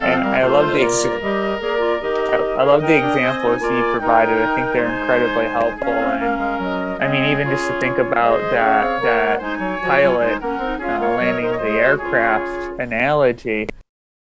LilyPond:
<<
  \new Staff \with { instrumentName = "flute" } { \time 4/4 \tempo 4 = 150 f''4 c''4 d''4 dis''4 | d''4 dis''4. f''8 g''4 | gis''2 g''2 | gis''2~ gis''8 f''4.~ |
f''8 dis''2 cis''4.~ | cis''8 dis''4 f''4 fis''4 gis''8~ | gis''2 fis''4 f''4 | dis''2 cis''2 | }
  \new Staff \with { instrumentName = "oboe" } { \time 4/4 a'8 ais'8 c''4 ais'2~ | ais'2. dis''4~ | dis''4 d''4 ais'2 | c''2~ c''8 gis'4 ais'8~ |
ais'4. gis'2~ gis'8~ | gis'8 c''4 cis''2 c''8 | cis''4. c''8 ais'4 gis'8 cis''8~ | cis''8 c''16 cis''16 c''4 gis'2 | }
  \new Staff \with { instrumentName = "clarinet" } { \time 4/4 c'4 f'2 g'4 | gis'8 f'8 g'4. gis'8 ais'4 | c''8 dis'8 f'4 dis'2~ | dis'2~ dis'8 cis'4.~ |
cis'4. c'4 f'4.~ | f'8 gis'2 ais'4 dis'8~ | dis'8 fis'8 f'8 dis'8 cis'8 dis'8 f'4 | ais'4 gis'8 fis'8 f'2 | }
  \new Staff \with { instrumentName = "bassoon" } { \time 4/4 f8 g8 a4 ais4 g4 | ais4 dis2 dis'8 d'8 | c'4 ais4 dis'4 dis4 | gis2~ gis8 cis'8 c'8 ais8 |
gis8 fis4 gis4 cis4.~ | cis8 gis4 cis'8 c'8 ais4 gis8 | fis8 f8 fis8 gis8 ais8 c'8 cis'8 ais8 | fis8 dis8 gis4 cis2 | }
>>